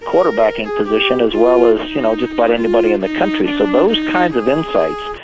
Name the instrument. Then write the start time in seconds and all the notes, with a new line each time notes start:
viola
0.01 A#4
0.64 G#4
0.85 G4
1.32 F4
1.75 D#4
2.55 F4
3.03 D#4
3.43 D4
3.89 D#4
4.30 G#4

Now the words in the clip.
quarterbacking position as well as you know just about anybody in the country. So those kinds of insights,